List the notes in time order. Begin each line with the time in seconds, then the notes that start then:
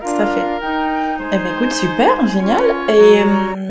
0.00 D4 F4 A#4 F5
0.60 D#4 G5
1.18 G#3 C5 G#5
2.38 C#4 F4 C#5
2.95 F#3 F#4 A#5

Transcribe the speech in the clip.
À fait. Eh ben écoute, super, génial et